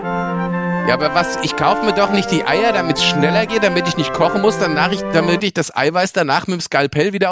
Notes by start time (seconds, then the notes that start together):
0.00 F3 C4 A4 F5
0.25 A#4
0.36 G5
0.51 C5 A5
0.75 D4
0.97 C4 E4 G5
1.24 A#4
1.47 D4 F4 A4 F5
1.98 A#3 D4 G4
2.22 G3 A#4
2.44 C4 E5
2.70 C3 A4
2.85 G4
2.93 F3 A4 F5
3.22 D4
3.45 C4 E4 C5 G5
3.71 F4
3.94 C3 G4 E5
4.18 D3 F5
4.45 E3 G5
4.69 F3
4.93 G3 B4 D5
5.16 F4 A4